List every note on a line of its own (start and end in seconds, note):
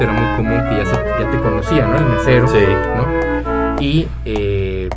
0.00 0.43 G#3
0.00 0.42 D#4
0.00 0.40 C5
0.00 0.40 G#5
0.42 0.62 C#4
0.42 0.83 C#4
0.42 0.62 G#4
0.42 0.83 E5
0.62 0.82 B3
0.62 1.04 C#5
0.82 1.03 F#3
0.82 1.01 A4
0.82 1.23 D#5
1.01 1.23 G#3
1.01 1.11 G#4
1.01 1.22 C5
1.14 1.21 F#4
1.21 1.41 C#4
1.21 1.61 E4
1.21 1.42 G#4
1.21 1.63 C#5
1.41 1.61 B3
1.41 1.51 A4
1.51 1.61 G#4
1.61 1.79 A3
1.61 1.81 A4
1.61 1.81 C#5
1.61 2.03 E5
1.79 2.19 G#3
1.79 2.61 E4
1.79 2.40 B4
2.03 2.23 D5
2.22 2.59 A3
2.22 2.62 C#5
2.40 3.00 A4
2.59 2.99 D3
2.59 2.82 F#4
2.59 3.42 B4
2.82 3.02 B3
3.00 3.40 E3
3.00 3.22 E4
3.00 3.42 G#4
3.22 3.42 D4
3.42 3.84 A2
3.42 3.83 C#4
3.42 3.82 E4
3.42 3.84 A4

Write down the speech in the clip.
era muy común que ya, se, ya te conocía, ¿no? El mesero, Sí. ¿no? Y eh,